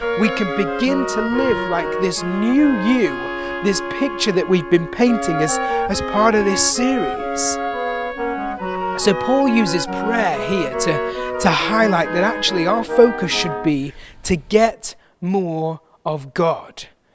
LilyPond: <<
  \new Staff \with { instrumentName = "flute" } { \time 4/4 \tempo 4 = 140 f''2 dis''4 cis''4~ | cis''2 c''4 cis''4~ | cis''2.~ cis''8. f''16~ | f''8. g''4 gis''2 fis''16~ |
fis''8. f''2~ f''16 fis''4 | ais''4 gis''2 fis''4 | e''2 dis''4 cis''4 | b'4 ais'8 b'8 ais'4 gis'4 | }
  \new Staff \with { instrumentName = "oboe" } { \time 4/4 cis''4. c''8 ais'2~ | ais'4 gis'2.~ | gis'2.~ gis'8. cis''16~ | cis''4.~ cis''16 dis''4 cis''4 dis''16~ |
dis''8. cis''2.~ cis''16 | b'8 ais'8 dis''4 cis''8 b'8 ais'4 | b'4 cis''4 b'8 ais'8 gis'4~ | gis'2 g'4 dis'4 | }
  \new Staff \with { instrumentName = "clarinet" } { \time 4/4 ais'4 gis'4 fis'4 f'4 | fis'4 f'4 dis'4 f'4~ | f'2.~ f'8. gis'16~ | gis'8. ais'4 gis'8 fis'8 f'4 gis'16~ |
gis'2. cis'4 | fis'2 f'4 cis'4 | gis'4 fis'2 e'4 | dis'4 e'4 ais8 b16 cis'16 b4 | }
  \new Staff \with { instrumentName = "bassoon" } { \time 4/4 ais8 c'8 cis'4 fis8 gis8 ais8 fis8 | dis4 gis4 gis,4 cis4~ | cis2.~ cis8. cis'16~ | cis'8. c'8 ais8 c'4 cis'4 c'16~ |
c'8. cis'4~ cis'16 b4 ais8 gis8 | fis4 b4 cis'4 fis4 | gis4 ais4 b4 e8 fis8 | gis4 cis4 dis4 gis,4 | }
>>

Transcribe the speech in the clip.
we can begin to live like this new you, this picture that we've been painting as, as part of this series. So, Paul uses prayer here to, to highlight that actually our focus should be to get more of God.